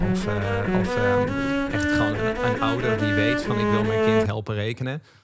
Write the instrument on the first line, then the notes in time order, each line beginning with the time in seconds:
cello
0.00 F#3
0.23 G#3
0.42 A#3
0.66 F#3
0.85 B3
1.28 C#4
1.71 D4
2.16 A3
2.36 B3
2.57 C#4
2.81 A3
2.98 D4
3.46 G#3
3.85 A3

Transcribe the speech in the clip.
Of, uh, of um, echt gewoon een, een ouder die weet van ik wil mijn kind helpen rekenen.